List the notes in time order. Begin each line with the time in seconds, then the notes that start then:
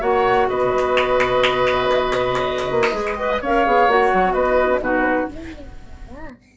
0.00 A#3 F#4 C#5 F#5
0.48 B3 B4 D#5
2.70 A#3
2.92 G#3 G#4
3.18 B4 D#5
3.41 C#4 A#4 C#5 F5
3.66 B3 G#4
3.87 A#3 F#4 F#5
4.13 F#3
4.33 B3 B4 D#5
4.79 B2 D#4 F#4 B4